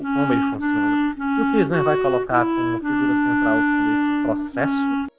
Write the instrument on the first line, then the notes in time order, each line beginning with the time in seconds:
clarinet
0.00 C#4
0.58 D4
1.16 C#4
1.69 F#4
2.30 E4
2.81 D4
4.52 C#4